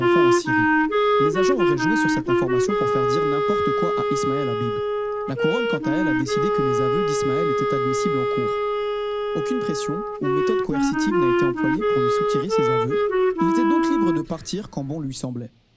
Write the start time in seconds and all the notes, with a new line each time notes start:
0.00 F4
0.44 D#4
0.88 G#4
1.32 F#4
1.56 F4
1.76 D#4
2.25 F4
2.45 F#4
2.66 G#4
5.35 A#4
5.79 D#4
6.25 G#4
10.20 F#4
10.69 C#4
10.91 D#4
11.09 F4
11.53 D#4
11.78 G#4
12.47 A4
12.87 G#4
13.09 F#4
13.35 E4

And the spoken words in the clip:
enfants en Syrie. Les agents auraient joué sur cette information pour faire dire n'importe quoi à Ismaël Habib. La couronne, quant à elle, a décidé que les aveux d'Ismaël étaient admissibles en cours. Aucune pression ou méthode coercitive n'a été employée pour lui soutirer ses aveux. Il était donc libre de partir quand bon lui semblait.